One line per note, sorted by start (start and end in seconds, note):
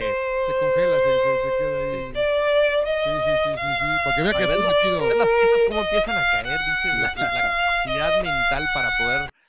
0.00 2.12 C5
2.14 2.85 D5
2.85 3.56 D#5
3.56 4.28 F5
4.31 4.99 D5
4.99 5.70 A#4
5.71 6.06 D#5
6.07 6.43 F5
6.44 7.15 F#5
7.16 7.86 F5
7.86 8.22 D#5
8.24 8.56 F5
8.56 9.27 F#5